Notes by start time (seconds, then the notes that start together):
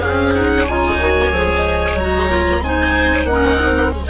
0.00 C#4 G#4 F5
0.33 D#4 F#5
0.65 C#3 F4 C#5 G#5
0.98 D#3 F#4
1.31 F3 G#4
1.94 F#3 F#4 A#5
2.28 F4
2.61 G#3 D#4 C5 G#5
3.24 A#3 C#4 F#5
3.30 A#4
3.58 C4 D#4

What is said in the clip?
bad ain't go and get it. For the zoo gang, I'm one of the villains.